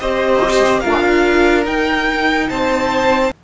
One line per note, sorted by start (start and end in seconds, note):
0.00 0.84 C4
0.00 0.84 G4
0.00 0.80 C5
0.00 0.79 D#5
0.79 1.66 D4
0.79 1.64 F4
0.79 2.47 A#4
0.79 1.63 F5
1.64 3.31 D#4
1.64 2.49 D#4
1.64 2.49 G5
2.49 3.32 C4
2.49 3.32 C5
2.49 3.32 A5